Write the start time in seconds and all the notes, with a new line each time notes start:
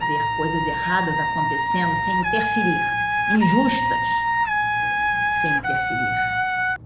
0.00 A#5
2.23 G#5
3.40 A#5
4.47 G#5
5.63 F#5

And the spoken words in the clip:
ver coisas erradas acontecendo sem interferir, injustas, sem interferir.